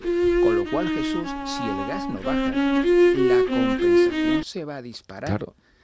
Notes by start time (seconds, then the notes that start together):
0.04 F4
0.65 D#4
1.23 C#4
2.23 C4
2.53 C#4
2.83 F4
3.15 F#4
3.47 C4
3.79 F4
4.10 D#4